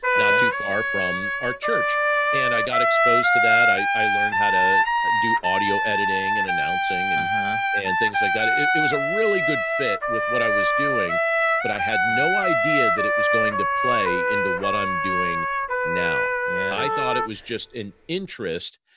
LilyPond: \new Staff \with { instrumentName = "trumpet" } { \time 4/4 \tempo 4 = 111 b'4 cis''2 d''4~ | d''4 e''4 f''4 g''4 | a''4 ais''4 a''2 | g''2~ g''8 a''8 g''8 fis''8~ |
fis''8 e''2 d''4.~ | d''8 e''4 fis''16 g''16 fis''4 e''4 | d''4 cis''4 b'4 cis''4~ | cis''4 b'2 a'4 | }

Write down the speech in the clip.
not okay. too far from our church and I got exposed to that. I, I learned how to do audio editing and announcing and, uh-huh. and things like that. It, it, was a really good fit with what I was doing, but I had no idea that it was going to play into what I'm doing now. Yes. I thought it was just an interest